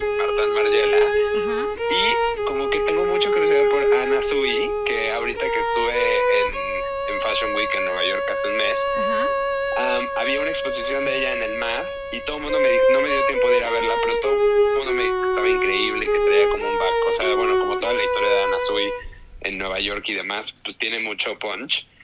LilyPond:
\new Staff \with { instrumentName = "violin" } { \time 4/4 \tempo 4 = 101 gis'2. ais'4 | gis'1~ | gis'4 ais'4 b'4 cis''4~ | cis''1~ |
cis''1~ | cis''4 c''4 cis''8 b'8 ais'4 | gis'4 fis'2 gis'4 | ais'4 fis'4 b'2 | }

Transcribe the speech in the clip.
Martán Margiela. Ajá. Y como que tengo mucha curiosidad por Ana Sui, que ahorita que estuve en, en Fashion Week en Nueva York hace un mes. Am, había una exposición de ella en el MAD y todo el mundo me no me dio tiempo de ir a verla, pero todo mundo me estaba increíble, que traía como un back, o sea, bueno, como toda la historia de Ana Sui en Nueva York y demás, pues tiene mucho punch